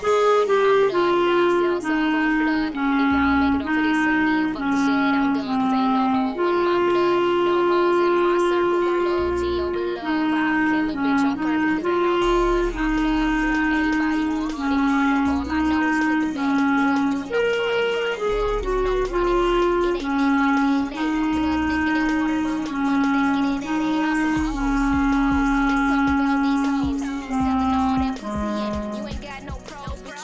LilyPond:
\new Staff \with { instrumentName = "clarinet" } { \time 4/4 \tempo 4 = 66 gis'8 g'8 f'4 dis'4 cis'4 | dis'4 cis'4 c'4 f'4~ | f'2. dis'4 | cis'8 dis'8 f'4 dis'2 |
cis'4 dis'4 cis'4 ais'4 | gis'8 fis'8 f'4 cis'4 dis'4~ | dis'4 cis'4 dis'4 cis'4~ | cis'2 c'4 gis4 | }